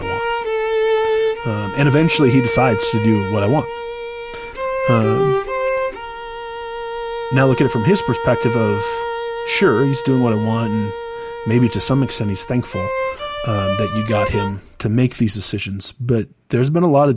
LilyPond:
\new Staff \with { instrumentName = "violin" } { \time 4/4 \tempo 4 = 132 ais'4 a'2 ais'4~ | ais'1~ | ais'2 c''4 g'4 | c''4 ais'2.~ |
ais'1~ | ais'1~ | ais'1 | c''4 d''2 c''8 ais'8 | }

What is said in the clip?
want. Um, and eventually he decides to do what I want. Um, now look at it from his perspective of sure he's doing what I want and maybe to some extent he's thankful um, that you got him to make these decisions, but there's been a lot of